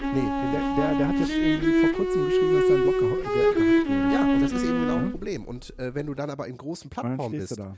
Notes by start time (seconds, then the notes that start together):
0.00 C#4
1.28 D#4
1.61 E4
1.93 F#4
3.24 G#4
3.55 E4
3.85 C#4
4.50 B3